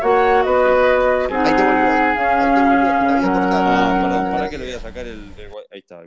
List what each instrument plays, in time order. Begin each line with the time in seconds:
0.00 bassoon A#3, clarinet F#4, oboe C#5, flute F#5
0.42 bassoon B3, oboe B4, flute D#5
1.29 bassoon C4, clarinet D#4, oboe G#4, flute F#5
2.14 clarinet C#4, bassoon C#4, flute F5
3.00 bassoon C#3
3.21 bassoon F#3, oboe A#4, flute F#5